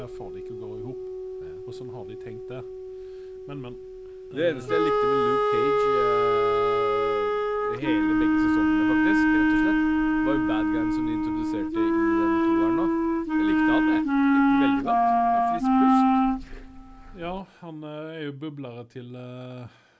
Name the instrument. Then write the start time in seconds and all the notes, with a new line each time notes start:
clarinet
0.00 F#4
4.66 G#4
7.82 D#4
11.71 E4
13.26 D#4
14.04 C#4
14.83 A#3
15.60 C4